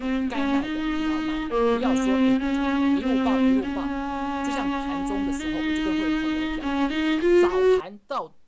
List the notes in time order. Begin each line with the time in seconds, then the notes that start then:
0.00 C4
0.34 C#4
0.62 D#4
1.50 A#3
1.81 C4
2.39 C#4
3.01 C4
3.63 C#4
5.39 D#4
6.62 C#4
6.90 D#4
7.21 F4
7.49 F#4